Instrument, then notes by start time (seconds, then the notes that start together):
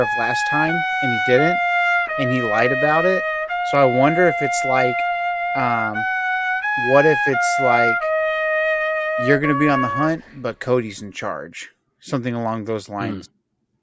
trumpet
0.00 G#5
0.68 F#5
1.37 F5
2.08 D#5
3.49 F5
5.93 F#5
6.62 G#5
7.32 F5
8.00 D#5
9.42 C#5